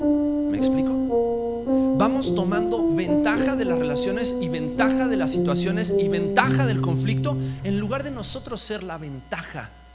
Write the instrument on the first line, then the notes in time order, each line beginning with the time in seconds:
tuba
0.00 D4
0.57 C4
1.09 A#3
1.66 C4
2.25 F3
2.51 F4
2.75 E4
3.07 D4
3.36 C4
3.63 B3
4.77 C4
5.32 F3
5.88 G3
6.43 C3